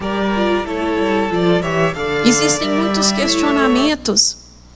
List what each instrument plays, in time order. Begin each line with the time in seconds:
0.00 cello G3, viola G4, violin A#4 D5
0.35 viola F4
0.64 cello A3, viola E4, violin A4 C#5
0.97 cello G3
1.30 cello F3, viola F4, violin D5
1.61 cello E3, viola G4, violin C#5 E5
1.93 cello D3, viola A4, violin D5 F5
2.59 cello G3, viola A#4, violin E5
2.94 viola G4
3.21 cello A3, viola E4, violin C#5
3.57 viola A4
3.74 viola G4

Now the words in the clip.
Existem muitos questionamentos